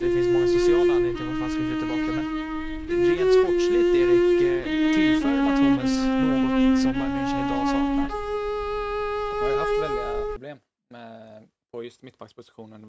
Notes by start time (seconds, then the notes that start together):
0.01 F4
1.14 D#4
2.88 F4
3.17 F#4
3.45 F4
4.65 D#4
5.21 C#4
5.79 C4
6.93 C#4
8.09 G#4